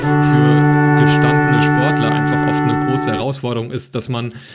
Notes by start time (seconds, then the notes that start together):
0.00 D3 D4 F#4 A4